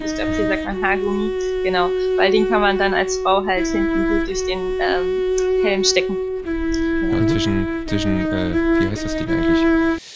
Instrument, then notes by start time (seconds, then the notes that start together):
viola
0.00 D#4
0.72 F#4
3.56 E4
4.29 F#4
6.44 E4
7.86 D#4
8.53 E4
8.95 D#4
9.27 E4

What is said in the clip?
ich glaube, hier sagt man Haargummi, genau, weil den kann man dann als Frau halt hinten gut durch den ähm, Helm stecken. Genau. und zwischen, zwischen äh, wie heißt das Ding eigentlich?